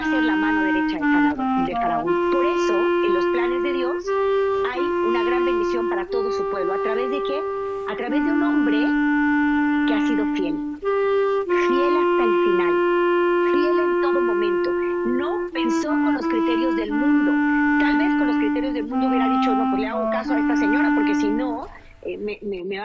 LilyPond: \new Staff \with { instrumentName = "clarinet" } { \time 4/4 \tempo 4 = 89 dis'4. d'8 c'8 ais8 f'4~ | f'2 g'4 f'4~ | f'4 g'2. | d'1 |
g'4 f'2.~ | f'2. e'8 d'8 | e'4 d'2. | c'4. a8 d'2 | }